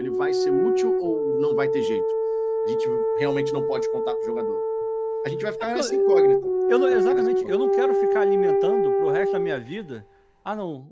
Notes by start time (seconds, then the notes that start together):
0.00 F#4
1.04 A4
5.88 G4
6.41 F#4
7.47 G4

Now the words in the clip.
Ele vai ser útil ou não vai ter jeito? A gente realmente não pode contar com o jogador. A gente vai ficar é nessa incógnita. Eu não, exatamente. Eu não quero ficar alimentando para o resto da minha vida. Ah, não.